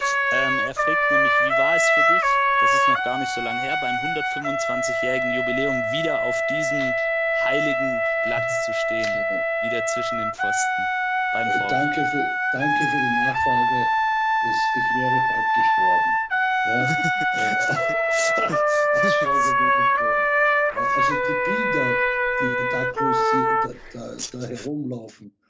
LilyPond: \new Staff \with { instrumentName = "trumpet" } { \time 4/4 \tempo 4 = 81 cis''4 d''4 e''4 cis''4 | fis''2 e''2~ | e''1~ | e''2 fis''2~ |
fis''4 gis''4 a''2~ | a''2 fis''2 | e''4 d''4 cis''4 d''4 | cis''8 b'2~ b'8 a'4 | }